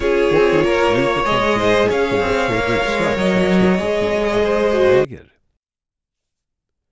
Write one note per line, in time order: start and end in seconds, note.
0.00 0.32 C#4
0.00 1.24 F4
0.00 0.64 G#4
0.00 1.25 C#5
0.34 0.63 C4
0.63 1.24 A#3
0.63 0.95 A#4
0.95 1.58 C#5
1.24 1.87 G#3
1.24 2.49 G#4
1.24 1.88 D#5
1.58 1.88 C5
1.88 2.20 C#4
1.88 4.41 C#5
1.88 3.17 F5
2.20 2.51 C4
2.49 2.85 A#3
2.49 3.76 A#4
2.85 3.16 G#3
3.16 3.78 F#3
3.16 5.05 D#5
3.78 5.05 G#3
3.78 4.72 G#4
4.43 5.05 C5
4.72 5.04 F#4